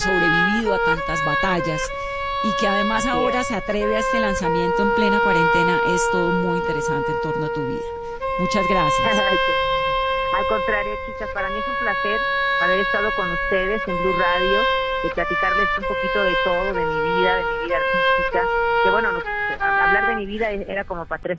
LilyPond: \new Staff \with { instrumentName = "oboe" } { \time 4/4 \tempo 4 = 95 gis'4 ais'8 cis''4 c''8 cis''4~ | cis''2 c''4 ais'4~ | ais'1~ | ais'4 c''2.~ |
c''2 cis''2~ | cis''2 c''2 | d''4 c''4. ais'4. | c''4 ais'4. gis'8 g'4 | }